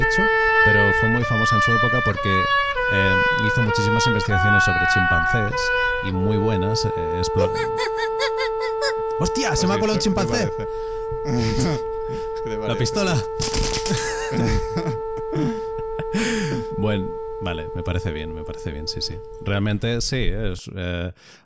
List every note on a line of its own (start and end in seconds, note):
0.00 1.21 A4
1.21 2.13 D5
2.15 2.75 C#5
2.75 3.67 B4
3.67 4.28 A#4
4.29 5.51 F#4
5.51 6.12 B4
6.12 19.59 A4